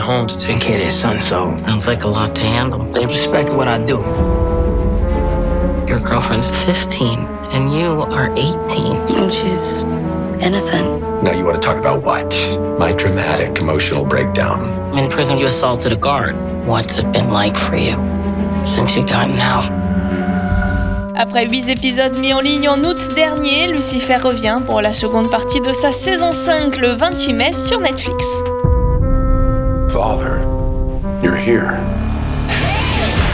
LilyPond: \new Staff \with { instrumentName = "bassoon" } { \time 4/4 \tempo 4 = 60 fis2 cis4 d4 | e4 f4 fis4 gis4 | a2 fis8 e16 d16 a4 | d2 g8 fis8 e4 |
fis4 g2.~ | g2 c'2~ | c'4 b4 c'4 cis'8 c'8 | b4 c'4 c4 g4 | }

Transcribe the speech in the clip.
home to take care of their son, so. Sounds like a lot to handle. They respect what I do. Your girlfriend's 15 and you are 18. And she's innocent. Now you want to talk about what? My dramatic emotional breakdown. I'm in prison, you assaulted a guard. What's it been like for you since you gotten out? Après 8 épisodes mis en ligne en août dernier, Lucifer revient pour la seconde partie de sa saison 5 le 28 mai sur Netflix. Father, you're here.